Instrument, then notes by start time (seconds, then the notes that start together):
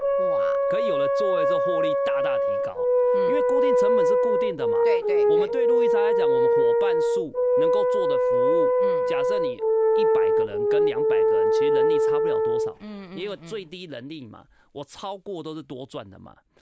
horn
0.00 C#5
2.75 B4
4.57 A#4
5.01 G#4
5.47 A#4
7.33 B4
9.58 A4
10.50 G#4
10.93 A4